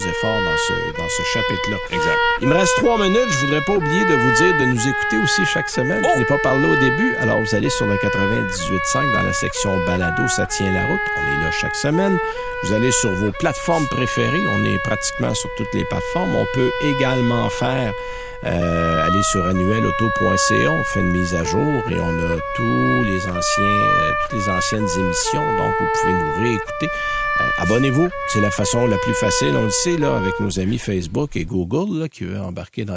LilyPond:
\new Staff \with { instrumentName = "oboe" } { \time 4/4 \tempo 4 = 63 ais'4 b'4 ais'8 b'8 cis''4 | a'4 gis'4 a'2 | b'4 cis''4 b'8 fis'8 gis'4~ | gis'8 a'8 b'4 cis''2 |
b'2.~ b'8 dis''8~ | dis''8 cis''2 a'8 b'8 cis''8~ | cis''8 d''4 cis''8 b'8 a'4. | d''4. cis''8 b'4. ais'8 | }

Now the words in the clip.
efforts dans ce dans ce chapitre-là. Exact. Il me reste trois minutes. Je voudrais pas oublier de vous dire de nous écouter aussi chaque semaine. Oh! Je n'ai pas parlé au début. Alors, vous allez sur le 98.5 dans la section balado. Ça tient la route. On est là chaque semaine. Vous allez sur vos plateformes préférées. On est pratiquement sur toutes les plateformes. On peut également faire euh, aller sur annuelauto.ca. On fait une mise à jour et on a tous les anciens, euh, toutes les anciennes émissions. Donc, vous pouvez nous réécouter. Euh, Abonnez-vous. C'est la façon la plus facile. On le sait, là, avec nos amis Facebook et Google, là, qui veut embarquer dans